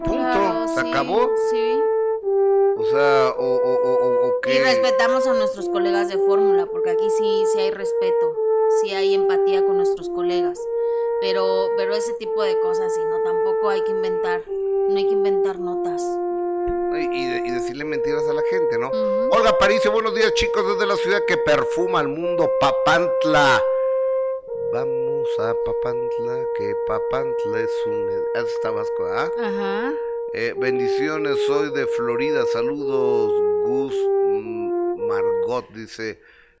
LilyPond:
\new Staff \with { instrumentName = "horn" } { \time 4/4 \tempo 4 = 54 e'4 a'4 g'8 a'8 b'4 | c''4 f'8 g'8 a'4 ais'8 a'8 | g'4 f'8 ais'4. a'4~ | a'4 g'4 f'2 |
ais'4 c''4 ais'2 | c''2 ais'2~ | ais'2.~ ais'8 g'8 | gis'8 ais'4 gis'4 g'8 f'8 ais'8 | }